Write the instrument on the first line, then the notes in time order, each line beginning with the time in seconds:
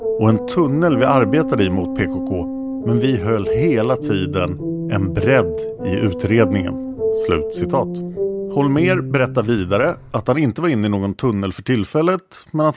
tuba
0.00 A3
0.28 B3
0.89 C4
2.81 G#3
3.42 A3
3.99 D3
4.59 E3
5.17 A3
5.78 B3
6.37 C4
6.97 A3
7.54 F3
8.15 G3
8.76 C3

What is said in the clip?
och en tunnel vi arbetade i mot PKK, men vi höll hela tiden en bredd i utredningen. Slut citat. Holmer berättar vidare att han inte var inne i någon tunnel för tillfället, men att